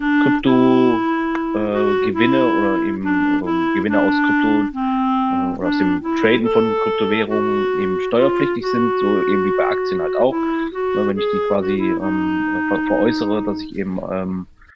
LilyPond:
\new Staff \with { instrumentName = "clarinet" } { \time 4/4 \tempo 4 = 140 d'4 e'2. | fis'4 e'2 d'4 | e'4 d'2 c'4~ | c'4 d'4 e'4 a'4~ |
a'4 fis'2 f'4 | fis'1 | e'4 fis'4 gis'4 fis'8 e'8 | dis'1 | }